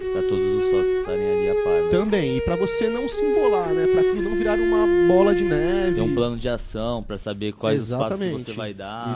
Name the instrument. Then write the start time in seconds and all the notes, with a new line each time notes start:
viola
0.00 F#4
1.03 G#4
2.10 A#4
3.12 G#4
3.64 F#4
4.17 F4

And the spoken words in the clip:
Pra todos os sócios estarem ali a par, né? Também, e para você não se embolar, né? Para aquilo não virar uma bola de neve. Ter um plano de ação pra saber quais os passos que você vai dar.